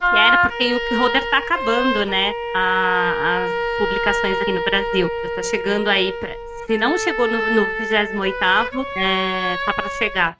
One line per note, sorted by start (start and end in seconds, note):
0.00 0.49 F4
0.49 1.52 A#4
1.54 2.05 C5
2.07 6.68 A#4
6.68 8.21 A4
8.22 8.71 B4
8.71 10.24 C#5